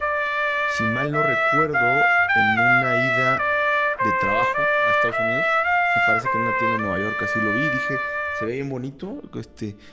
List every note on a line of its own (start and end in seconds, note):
0.00 1.11 D5
1.12 1.69 E5
1.73 2.28 F5
2.28 2.56 G5
2.56 2.83 F5
2.83 3.38 E5
3.38 3.95 D5
3.99 4.54 C5
4.54 5.10 D5
5.12 5.64 E5
5.64 6.21 F5
6.24 6.78 C5
6.78 8.48 D5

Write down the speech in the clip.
si mal no recuerdo, en una ida de trabajo a Estados Unidos. Me parece que en una tienda en Nueva York así lo vi y dije, se ve bien bonito, este,